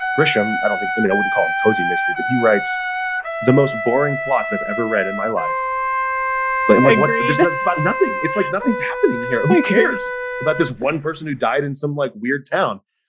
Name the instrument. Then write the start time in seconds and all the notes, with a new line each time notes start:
trumpet
0.00 F#5
1.09 G5
2.15 F#5
3.23 E5
5.36 C5
8.60 B4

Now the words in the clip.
Grisham, I don't think, I mean, I wouldn't call him cozy mystery, but he writes the most boring plots I've ever read in my life. Like, I'm like, what's Agreed. this is about nothing? It's like nothing's happening here. Who Agreed. cares about this one person who died in some like weird town?